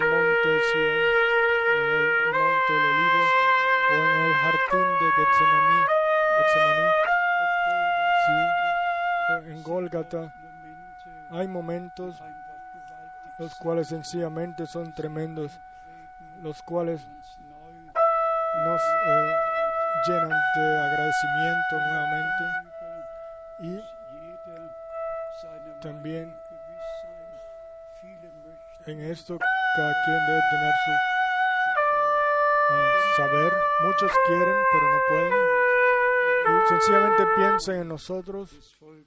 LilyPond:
\new Staff \with { instrumentName = "trumpet" } { \time 4/4 \tempo 4 = 51 ais'2 c''2 | cis''4 dis''4 f''2 | fis''1~ | fis''2.~ fis''16 e''8.~ |
e''4~ e''16 fis''2 e''8.~ | e''1~ | e''4 fis''2 d''4~ | d''4 c''4 b'4 a'4 | }